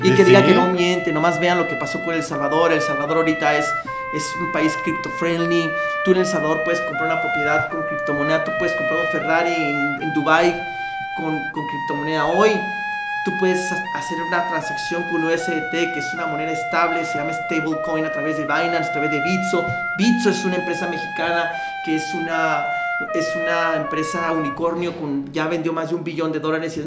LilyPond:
\new Staff \with { instrumentName = "trumpet" } { \time 4/4 \tempo 4 = 78 a'4 e''2 d''4 | e''4 c''2 d''4 | dis''4 f''4 d''4 dis''4 | f''4 g''2 ais''4 |
gis''2 ais''4 gis''4 | fis''4 f''2 dis''4 | f''2 gis''2 | g''4 f''4 dis''4 cis''4 | }